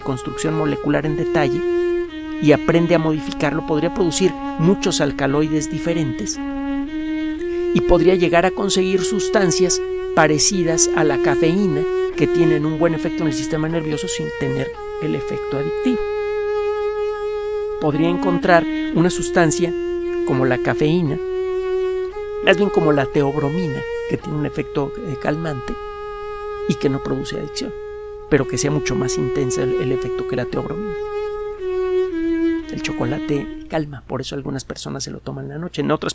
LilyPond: \new Staff \with { instrumentName = "viola" } { \time 4/4 \tempo 4 = 57 gis'4 f'4 dis'4 cis'4~ | cis'4 dis'4 cis'8 dis'8 f'4 | fis'2 f'4 fis'8 f'8 | dis'4 ais'4 gis'2~ |
gis'4 cis'8 dis'8 f'2 | fis'4 gis'4 ais'4 gis'4~ | gis'2. fis'4~ | fis'4 gis'4 fis'8 e'8 dis'4 | }